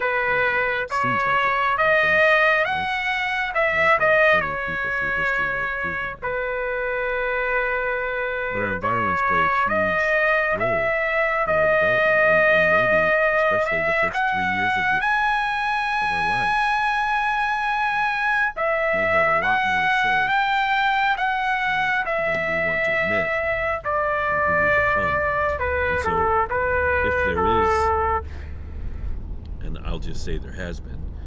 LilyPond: \new Staff \with { instrumentName = "trumpet" } { \time 4/4 \tempo 4 = 68 b'4 cis''4 dis''4 fis''4 | e''8 dis''8 cis''2 b'4~ | b'2 cis''4 dis''4 | e''4 dis''2~ dis''8 e''8 |
fis''4 gis''2.~ | gis''4 e''4 fis''4 g''4 | fis''4 e''2 d''4~ | d''4 b'8 a'8 b'4 a'4 | }